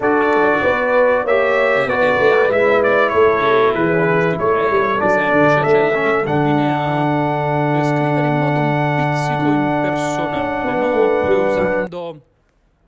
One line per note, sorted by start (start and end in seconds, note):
0.00 0.61 D4
0.00 1.27 F#4
0.00 0.60 A4
0.00 1.26 D5
0.61 1.24 B3
0.61 1.23 B4
1.23 1.86 A#3
1.23 1.88 G4
1.23 1.86 C#5
1.23 1.88 E5
1.86 2.17 B3
1.86 2.49 F#4
1.86 3.13 B4
1.86 2.51 D5
2.18 2.48 A3
2.48 3.10 G#3
2.48 4.98 E4
2.48 2.82 E5
2.83 3.09 D5
3.09 3.74 A3
3.09 3.75 A4
3.09 3.71 C#5
3.74 4.37 E3
3.74 4.37 G#4
3.74 4.36 B4
4.37 4.69 A3
4.37 10.62 A4
4.37 5.01 C#5
4.70 5.01 G3
4.98 5.32 F#3
4.98 5.92 D4
4.98 5.63 D5
5.32 5.63 D3
5.63 6.26 A3
5.63 6.25 E5
5.93 6.25 C#4
6.26 9.38 D3
6.26 11.87 D4
6.26 11.87 F#5
9.38 10.32 D4
10.33 10.63 C#4
10.63 10.93 B3
10.63 11.87 B4
10.93 11.24 A3
11.26 11.57 G3
11.58 11.87 F#3